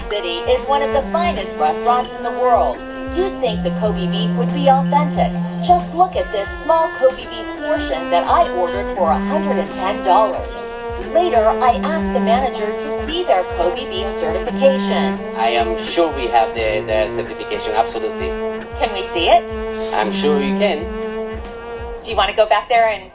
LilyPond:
\new Staff \with { instrumentName = "cello" } { \time 4/4 \tempo 4 = 87 ais4 a8 g8 a4 b4 | c'4 f2.~ | f4 f'4. e'8 d'8 c'8 | b4 g4 c'4 ais4 |
a4 g4 a4 ais4 | a4 g4 a4 ais4 | ais,4 ais4 a4 ais4 | a4 g4 a4 ais4 | }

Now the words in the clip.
City is one of the finest restaurants in the world. You'd think the Kobe beef would be authentic. Just look at this small Kobe beef portion that I ordered for $110. Later, I asked the manager to see their Kobe beef certification. I am sure we have the, the certification, absolutely. Can we see it? I'm sure you can, Do you want to go back there and